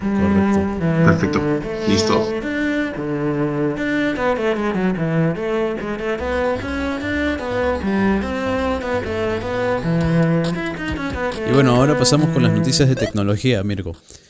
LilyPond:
\new Staff \with { instrumentName = "cello" } { \time 4/4 \tempo 4 = 148 g2 e4 d4 | a2 d'4~ d'16 d8.~ | d4~ d16 d'4 b8 a8 gis8 fis16~ | fis16 e4 a4 gis8 a8 b8.~ |
b16 cis'4 d'4 b4 g8.~ | g16 c'4. b8 a4 b8.~ | b16 e4.~ e16 e'8 dis'8 cis'8 b8 | a4 b4 e2 | }